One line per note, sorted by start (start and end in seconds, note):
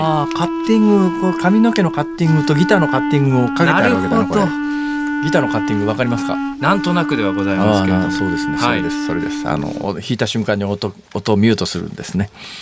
0.00 2.18 E4
2.23 3.27 D4
3.27 4.36 C#4
4.37 6.00 D4
6.00 6.55 C#4
6.57 9.84 D4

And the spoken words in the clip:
ああカッティング髪の毛のカッティングとギターのカッティングをかけてあるわけだなこれギターのカッティングわかりますか？なんとなくではございますけれど。も。そうですね、はい。それですそれです。あのお弾いた瞬間に音音をミュートするんですね、